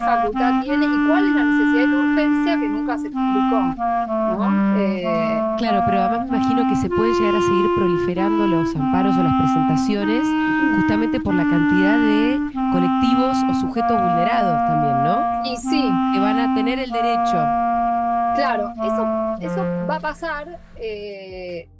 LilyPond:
\new Staff \with { instrumentName = "clarinet" } { \time 4/4 \tempo 4 = 96 ais8 c'8 d'2.~ | d'4 c'4 ais8 a8 g4 | a4 ais4 c'4 f'4~ | f'4 e'4 c'2 |
dis'2 d'2 | c'2 ais2~ | ais4 c'2 ais4~ | ais2 a4 f4 | }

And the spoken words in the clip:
facultad tiene y cuál es la necesidad y la urgencia que nunca se explicó, ¿no? Eh, Claro, pero además me imagino que se pueden llegar a seguir proliferando los amparos o las presentaciones justamente por la cantidad de colectivos o sujetos vulnerados también, ¿no? y sí, Que van a tener el derecho. Claro, eso, eso va a pasar eh,